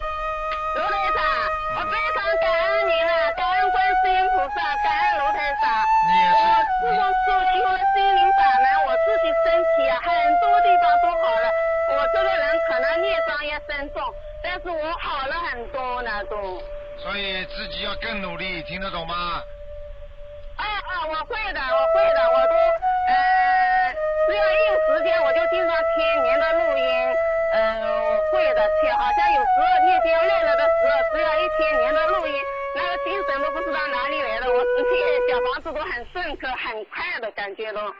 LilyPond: \new Staff \with { instrumentName = "flute" } { \time 4/4 \tempo 4 = 54 dis''2 e''4 fis''4 | gis''4 a''4 fis''4 g''4 | e''4 f''4 e''2 | d''1~ |
d''2.~ d''8 e''8~ | e''8 fis''4 dis''4 e''4.~ | e''4 dis''4 gis''8 fis''8 e''4 | dis''4 cis''2 b'4 | }